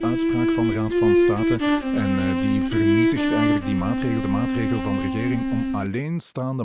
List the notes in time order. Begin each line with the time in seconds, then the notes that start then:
0.00 E4
0.90 F4
1.38 E4
1.59 D4
1.80 C4
2.71 E4
3.15 D4
3.61 C4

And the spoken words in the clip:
uitspraak van de Raad van State en die vernietigt eigenlijk die maatregel, de maatregel van de regering om alleenstaande